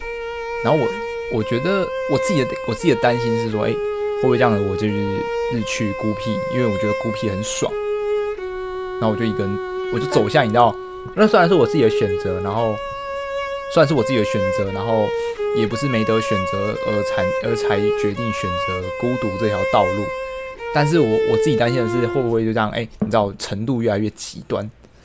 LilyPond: \new Staff \with { instrumentName = "violin" } { \time 4/4 \tempo 4 = 86 ais'2 c''2 | ais'4 gis'2 ais'4 | c''2. gis'4 | fis'1 |
gis'2 cis''2 | c''4 ais'4 gis'8 cis''4. | c''4 gis'4 cis''4 c''4~ | c''4. ais'8 a'4 f'4 | }